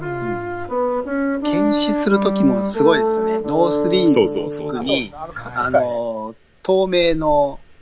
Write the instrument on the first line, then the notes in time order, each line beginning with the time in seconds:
bassoon
0.00 F4
0.68 B3
1.05 C#4
1.41 D4
2.08 G3
2.73 A3
3.41 D3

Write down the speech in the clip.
うん検視するときもすごいですよね。ノースリーブの服に、あの、透明の、